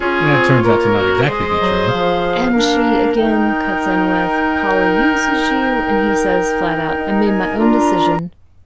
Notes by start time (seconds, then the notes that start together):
0.00 C#4 F4 G#4 C#5
0.31 C4
0.63 A#3 A#4
0.94 F#4
1.24 G#3 G#4 C5 D#5
1.60 F#3
1.88 F3 F5
2.52 A#3 D4 A#4
3.15 D#3 D#4 G5
6.95 D#4
7.25 G#5
7.57 D4 F4 A#5